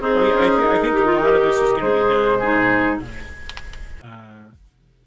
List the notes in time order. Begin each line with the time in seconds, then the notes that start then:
0.00 C4 D#4 G#4 C5
0.33 C#4
0.56 D#4 A#4
0.92 G4
1.05 F4
1.20 D#3 G4
1.80 G#3 G#4 C5
2.39 D#4 G#4